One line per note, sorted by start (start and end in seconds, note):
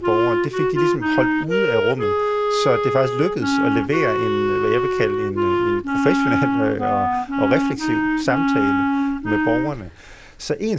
0.00 0.48 F4
0.50 0.73 F#4
0.73 0.97 F4
0.98 1.46 D#4
1.47 1.95 A#4
1.97 3.38 G#4
3.38 3.86 C#4
3.89 5.33 F#4
5.33 5.81 F4
5.83 6.76 C#4
6.76 7.25 B3
7.27 7.76 C#4
7.76 8.24 D#4
8.24 9.20 C#4
9.21 9.70 D#4